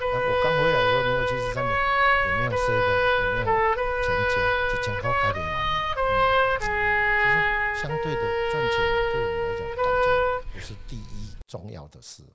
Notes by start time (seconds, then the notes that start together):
0.00 B4
1.55 C#5
2.50 B4
3.45 A4
3.76 B4
5.02 C#5
5.33 D#5
5.95 C5
6.60 G#4
7.88 A#4
9.76 B4